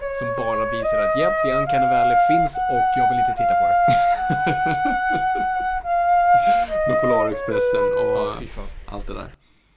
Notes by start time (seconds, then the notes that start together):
0.00 C#5
0.82 D#5
1.66 F5
2.52 F#5
3.36 F5
4.15 F#5
5.83 F5
6.67 D#5
7.30 C#5
7.50 B4